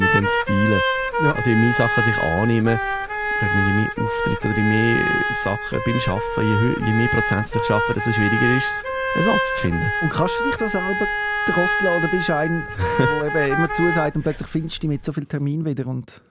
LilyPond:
\new Staff \with { instrumentName = "oboe" } { \time 4/4 \tempo 4 = 136 a'8 ais'8 c''4. ais'8 gis'4~ | gis'2 g'4 gis'4~ | gis'4 ais'4 gis'2~ | gis'4 c''4 ais'4. gis'8~ |
gis'4 ais'4 gis'2 | c''2 gis'4 ais'4 | gis'1~ | gis'4 ais'4 gis'8 g'8 gis'4 | }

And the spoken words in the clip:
mit dem zu dealen. Ja. Also je mehr Sachen sich annehmen, ich sage mal, je mehr Auftritte oder je mehr äh, Sachen beim Arbeiten, je, je mehr Prozent sich schaffen, desto schwieriger ist es, Ersatz zu finden. Und kannst du dich da selber drosseln oder bist du ein, der eben immer zusagt und plötzlich findest du dich mit so viel Termin wieder und